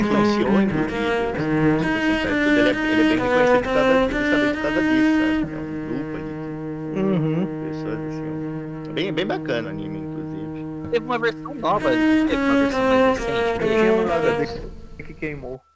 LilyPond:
\new Staff \with { instrumentName = "cello" } { \time 4/4 \tempo 4 = 132 gis4 g8 dis8 ais4 dis4 | dis'4 d'4 dis'4 b4 | c'4 d'4 dis'2 | dis1~ |
dis1~ | dis1~ | dis2 dis'4 cis'4 | c'4 ais4 a4 ais4 | }